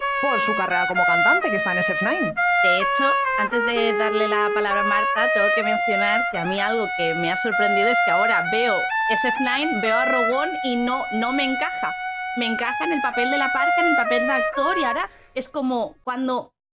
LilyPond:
\new Staff \with { instrumentName = "trumpet" } { \time 4/4 \tempo 4 = 128 cis''4. fis''8 f''4 dis''4~ | dis''4 f''4 cis''4 c''8 ais'8 | gis'2 cis''4 dis''4 | f''4. fis''16 gis''16 fis''2 |
f''2 fis''4 a''4 | gis''8 fis''8 e''4 fis''2~ | fis''2. gis''4 | fis''4 f''4 dis''4 cis''4 | }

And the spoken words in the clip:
por su carrera como cantante, que está en SF9. De hecho, antes de darle la palabra a Marta, tengo que mencionar que a mí algo que me ha sorprendido es que ahora veo SF9, veo a Rowan y no, no me encaja. Me encaja en el papel de la parca, en el papel de actor, y ahora es como cuando